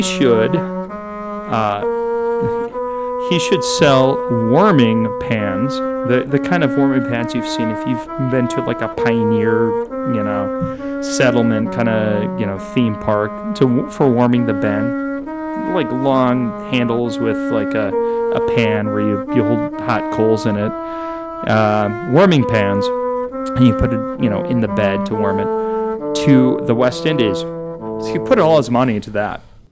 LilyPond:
\new Staff \with { instrumentName = "bassoon" } { \time 4/4 \tempo 4 = 67 fis4 gis4 ais4 b4~ | b2 c'4 cis'4 | dis'4 e'4 ais4 c'4 | cis'4 fis4 gis2 |
cis'4 dis'4 gis4 cis'4 | ais4 c'8 d'8 dis'4 e'4 | f'4 b4 c'4 f8 g8 | a4 d4 e4 a,4 | }